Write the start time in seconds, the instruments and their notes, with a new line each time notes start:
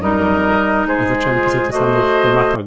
0.00 bassoon G3, clarinet D#4, oboe A#4, flute D#5
0.86 bassoon G#3, oboe G#4, flute C5
1.26 clarinet F4
1.69 bassoon A3, clarinet F#4, oboe C5, flute D#5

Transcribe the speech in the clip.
niego mówię. Zacząłem pisać to samo w mapach